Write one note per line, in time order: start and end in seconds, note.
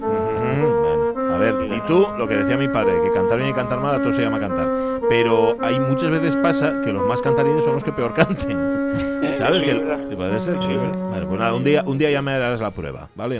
0.00 0.56 A3
0.58 1.14 A#3
1.14 1.67 C4
1.67 2.23 G#3
2.23 2.79 C#4
2.80 3.36 A#3
3.38 3.88 G#3
3.88 4.44 C#4
4.47 5.00 C4
5.00 5.56 A#3
5.57 6.12 C4
6.12 6.96 C#4
6.96 7.23 B3
7.23 7.79 A#3
7.79 8.35 G#3
8.36 9.46 C#4
9.46 10.28 C#3
10.28 11.94 F#3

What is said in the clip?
Ujú, Bueno, A ver, Sí, y tú, lo que decía mi padre, que cantar bien y cantar mal, a todo se llama cantar. Pero hay muchas veces pasa que los más cantarines son los que peor canten. ¿Sabes? Sí, que es verdad. puede ser, Sí, puede. Bueno, pues nada, un día, un día ya me darás la prueba, ¿vale?